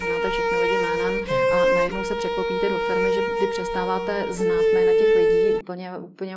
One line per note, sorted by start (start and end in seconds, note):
0.00 1.25 A#4
1.26 1.89 C5
1.90 4.36 A#4
4.36 5.61 A4